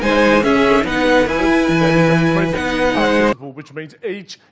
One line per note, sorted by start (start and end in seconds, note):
0.00 0.43 G#3
0.00 0.42 D#4
0.00 0.42 C5
0.00 0.43 G#5
0.42 0.85 C#4
0.42 0.84 C#4
0.42 0.84 G#4
0.42 0.85 E5
0.84 1.26 B3
0.84 1.26 D#4
0.84 2.94 B4
0.84 1.28 F#5
1.26 2.51 E4
1.26 1.68 E4
1.26 2.54 G#5
1.68 2.52 E3
2.51 2.94 B3
2.51 3.33 D#4
2.51 3.33 F#5
2.94 3.33 G#3
2.94 3.33 C5